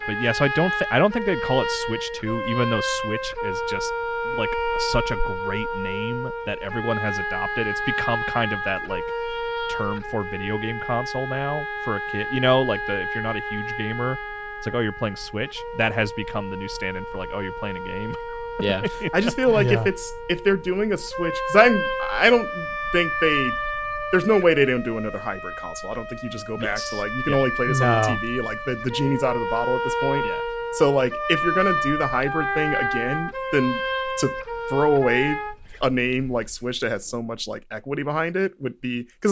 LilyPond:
\new Staff \with { instrumentName = "oboe" } { \time 4/4 \tempo 4 = 54 gis'4 ais'4 c''4 ais'4~ | ais'2 gis'2 | ais'4 gis'2.~ | gis'2 ais'2~ |
ais'2. c''4 | d''2 dis''2 | d''2 ais'2 | d''4 g'4 c''4 ais'8 gis'8 | }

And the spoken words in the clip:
But yeah, so I don't think I don't think they'd call it Switch Two, even though Switch is just like such a great name that everyone has adopted. It's become kind of that like term for video game console now for a kid. You know, like the if you're not a huge gamer, it's like oh you're playing Switch. That has become the new stand-in for like oh you're playing a game. Yeah. I just feel like Yeah. if it's if they're doing a Switch, because I'm I don't think they. There's no way they don't do another hybrid console. I don't think you just go back Yes. to like you can Yeah. only play this on No. your TV. Like the the genie's out of the bottle at this point. Yeah. So like if you're gonna do the hybrid thing again, then to throw away a name like Switch that has so much like equity behind it would be because